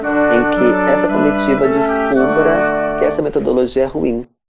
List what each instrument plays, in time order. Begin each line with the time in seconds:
0.00 bassoon D3, clarinet D4, oboe F#4, flute D5
0.55 bassoon F#3, oboe A4
1.07 bassoon G3, oboe B4, flute E5
1.60 bassoon A3, clarinet C#4, oboe A4
1.87 oboe G4
2.15 bassoon D3, clarinet A3, oboe F#4, flute D5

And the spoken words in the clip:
em que essa comitiva descubra que essa metodologia é ruim,